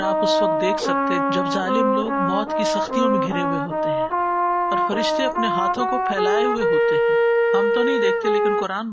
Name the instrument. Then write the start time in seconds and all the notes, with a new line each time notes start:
trombone
0.00 D#4
0.84 C#4
1.64 C4
2.06 C#4
2.47 D#4
2.88 C4
3.31 C#4
3.69 D#4
4.10 F4
4.93 D#4
5.34 F4
5.78 F#4
6.16 G#4
6.59 A#4
8.23 G#4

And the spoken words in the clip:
آپ اس وقت دیکھ سکتے جب ظالم لوگ موت کی سختیوں میں گھرے ہوئے ہوتے ہیں۔ اور فرشتے اپنے ہاتھوں کو پھیلائے ہوئے ہوتے ہیں۔ ہم تو نہیں دیکھتے، لیکن قرآن